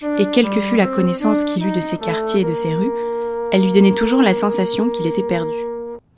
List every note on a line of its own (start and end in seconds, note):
0.01 0.41 D4
0.42 0.80 G3
0.80 1.19 C4
1.19 1.59 D4
1.59 1.99 D#4
1.99 2.39 A3
2.41 5.99 A#3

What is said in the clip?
et quelle que fût la connaissance qu'il eut de ses quartiers et de ses rues, elle lui donnait toujours la sensation qu'il était perdu.